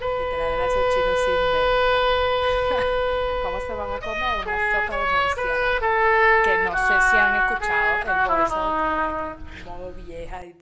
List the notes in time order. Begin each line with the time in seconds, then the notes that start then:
0.00 B4
4.01 D#5
4.46 G#4
4.91 C#5
5.36 B4
5.81 A4
6.72 F#4
7.60 G#4
8.06 F#4
8.28 E4
8.48 D#4